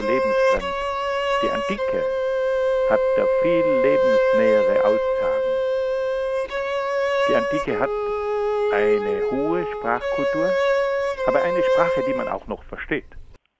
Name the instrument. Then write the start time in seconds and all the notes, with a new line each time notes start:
violin
0.00 C5
0.59 C#5
1.77 C5
6.49 C#5
7.67 G#4
10.00 C#5
11.17 C5